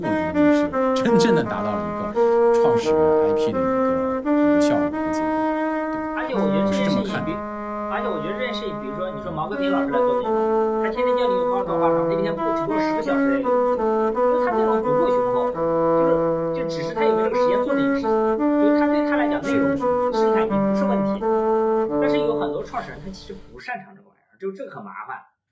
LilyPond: \new Staff \with { instrumentName = "bassoon" } { \time 4/4 \tempo 4 = 85 dis'8 d'8 c'8 ais8 gis4 ais4 | dis4 c'4 d'4 dis'4~ | dis'4 g4 gis2~ | gis4. cis'8 b8 a4 b8~ |
b8 e4 e'8 dis'8 cis'8 b8 a8 | b8 a8 b4 e2 | a8 b8 cis'8 a8 d'4. cis'8 | b8 a8 g4 a4 d4 | }